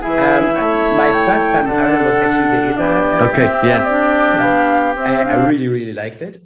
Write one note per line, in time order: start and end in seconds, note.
0.00 0.59 E3
0.00 1.66 E4
0.00 0.54 G#4
0.00 1.12 E5
0.54 1.65 A3
0.54 1.64 C#5
1.12 1.67 G5
1.64 2.75 D3
1.64 3.32 D4
1.64 2.74 A4
1.64 2.76 F#5
2.76 3.34 B3
2.76 5.50 G4
2.76 3.31 D5
3.32 3.88 C4
3.32 4.40 C4
3.32 3.84 E5
3.84 4.94 D4
3.84 4.38 D5
4.38 4.95 B3
4.38 4.93 F5
4.94 5.22 C4
4.94 5.50 C4
4.94 5.24 E5
5.23 5.50 D4
5.23 5.50 F5